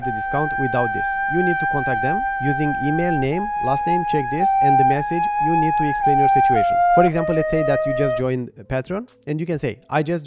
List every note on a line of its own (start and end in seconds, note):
0.00 3.27 G5
3.30 4.38 G#5
4.38 4.93 G5
4.93 6.01 G#5
6.01 6.55 G5
6.55 7.09 F5
7.12 8.21 D#5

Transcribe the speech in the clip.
the discount without this. You need to contact them using email, name, last name, check this, and the message you need to explain your situation. For example, let's say that you just joined Patreon and you can say, I just